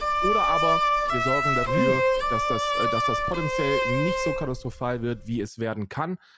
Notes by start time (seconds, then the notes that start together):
0.00 D5
1.09 E5
1.66 C5
2.20 D5
3.34 C5